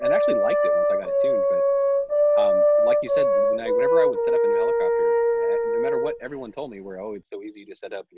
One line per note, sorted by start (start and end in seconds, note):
0.00 1.03 D5
1.03 2.07 C#5
2.09 3.06 D5
3.06 3.58 C#5
3.64 4.14 B4
4.14 6.21 A#4